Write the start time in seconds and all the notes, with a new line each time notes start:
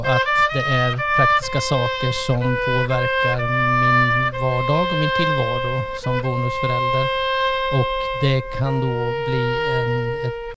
0.03 C5
0.25 D5
0.48 D#5
0.97 D5
1.41 C5
2.40 B4
2.89 C5
3.37 D5
4.32 C5
6.02 B4
6.22 C5
8.64 A#4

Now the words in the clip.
att det är praktiska saker som påverkar min vardag och min tillvaro som bonusförälder. Och det kan då bli en, ett